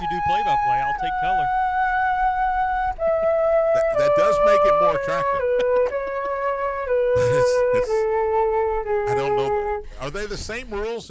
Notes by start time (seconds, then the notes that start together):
0.00 G#5
0.97 F#5
2.98 E5
3.94 D5
4.93 C#5
5.39 B4
5.90 C#5
6.86 B4
7.86 A4
8.84 G#4